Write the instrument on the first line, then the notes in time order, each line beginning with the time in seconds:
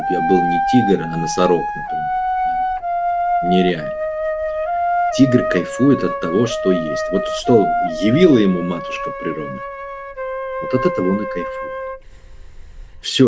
flute
0.00 G5
0.95 G#5
1.86 F#5
2.79 F5
3.73 D#5
4.65 F5
5.11 D#5
5.56 C#5
6.47 D#5
7.43 F5
7.88 D#5
8.32 C#5
10.16 C5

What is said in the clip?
бы я был не тигр, а носорог, например. Нереально. Тигр кайфует от того, что есть. Вот что явила ему матушка природа, вот от этого он и кайфует. Все,